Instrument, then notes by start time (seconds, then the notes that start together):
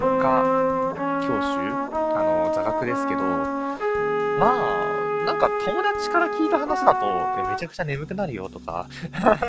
trombone
0.00 C4
0.96 C#4
1.91 D#4
2.86 C#4
3.80 G#4
6.67 F#4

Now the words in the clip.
科教習？あの、座学ですけど、まあ、なんか友達から聞いた話だと、めちゃくちゃ眠くなるよとか